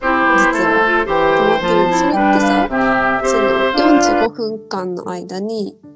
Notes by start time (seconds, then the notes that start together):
0.00 C4 E4 G4 C5
0.26 B3
0.52 A3 A4
0.85 F4
1.04 E3 G4 C5 G5
1.60 F3 F4 A5
1.88 E4
2.12 G3 D4 B4 G5
2.41 F5
2.68 C3 C4 G4 E5
3.20 C4 G4 C5
3.72 D4 F4 F5
4.03 B4